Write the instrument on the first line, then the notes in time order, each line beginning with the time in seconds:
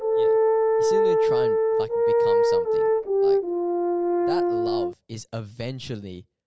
horn
0.00 A4
1.89 A#4
2.64 A4
3.05 G4
3.41 F4